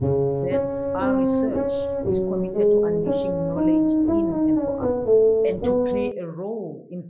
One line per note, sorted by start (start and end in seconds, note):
0.00 0.50 C#3
0.50 1.00 C#4
1.00 1.51 C4
1.53 2.04 C#4
2.05 2.54 F#3
2.54 3.05 G#3
3.06 3.56 C#4
3.56 4.07 D#4
4.07 4.32 E4
4.32 4.56 D#4
4.56 4.81 C#4
4.82 5.05 B3
5.05 5.56 A3
5.62 6.12 B3